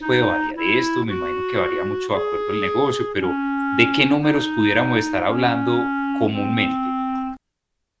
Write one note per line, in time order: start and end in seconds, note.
0.00 0.53 D#4
0.54 1.06 E4
1.06 2.11 F#4
2.11 3.16 G#4
3.17 4.20 C#4
4.20 5.25 D#4
5.26 6.30 C#4
6.30 7.35 C4